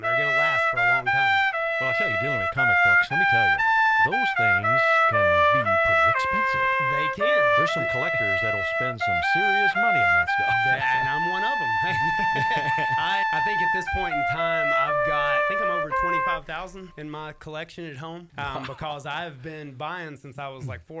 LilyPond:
\new Staff \with { instrumentName = "trumpet" } { \time 4/4 \tempo 4 = 117 e''4. f''8 g''4 e''4~ | e''4 f''4 g''4 a''4 | g''8 f''8 e''4 d''4 e''4 | c''2 d''4 e''4~ |
e''4. f''8 g''4 f''4 | g''4 a''2.~ | a''2. g''8 f''8 | e''4 d''2 c''4 | }